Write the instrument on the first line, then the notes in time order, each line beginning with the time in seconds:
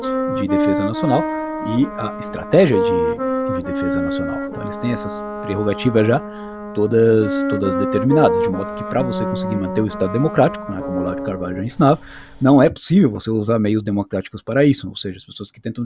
bassoon
0.00 C4
0.47 D4
0.92 D#4
1.80 G#3
2.71 A#3
3.16 C4
3.62 C#4
4.50 G#3
7.18 C#4
7.61 C4
8.08 A#3
8.51 G#3
8.97 F#3
9.87 G#3
10.77 C#3